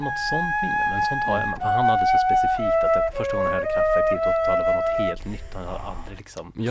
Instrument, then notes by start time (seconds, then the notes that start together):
flute
0.00 G#5
1.58 F#5
2.57 E5
3.13 C#5
3.62 D#5
4.14 E5